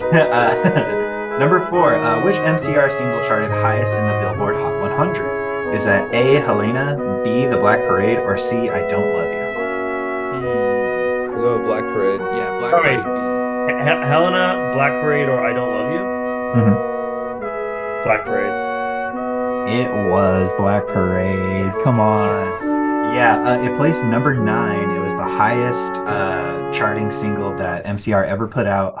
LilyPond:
<<
  \new Staff \with { instrumentName = "trumpet" } { \time 4/4 \tempo 4 = 69 b'2 dis''4 e''4 | dis''4 cis''2. | dis''2 e''2 | dis''4 cis''4 fis''4 dis''4~ |
dis''1 | e''4 fis''4 dis''2 | e''4 cis''4 a'4 b'4 | cis''4 a'4 gis'2 | }
  \new Staff \with { instrumentName = "horn" } { \time 4/4 fis'4 gis'4 ais'8 c''8 cis''4 | c''4 gis'2 fis'4~ | fis'2 gis'4 fis'4~ | fis'2 ais'4 b'4~ |
b'1~ | b'4 cis''4 b'2~ | b'4 a'4 fis'2 | gis'4 fis'4 f'2 | }
  \new Staff \with { instrumentName = "trombone" } { \time 4/4 dis'4. e'8 fis'4 gis'4~ | gis'8 fis'8 e'4. dis'8 cis'4 | b2. cis'4 | b4 cis'4 fis'2~ |
fis'1 | gis'4 fis'2. | e'2 d'2 | cis'1 | }
  \new Staff \with { instrumentName = "tuba" } { \time 4/4 b8 ais8 gis4 dis4 cis4 | gis,4 cis4 cis'8 b8 ais4 | b4 ais4 gis4 ais4 | b4 ais4 fis4 b4~ |
b2. ais4 | gis4 ais4 b4 a4 | gis4 a4 d'4 b4 | f4 fis4 cis2 | }
>>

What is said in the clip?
Uh, number four. Uh, which MCR single charted highest in the Billboard Hot 100? Is that A. Helena, B. The Black Parade, or C. I Don't Love You? hmm. We'll go with Black Parade. Yeah, Black Sorry. Parade B. He- Helena, Black Parade, or I Don't Love You? Mhm. Black Parade. It was Black Parade. Yes, Come yes, on. yes. Yeah, uh, it placed number nine. It was the highest uh, charting single that MCR ever put out.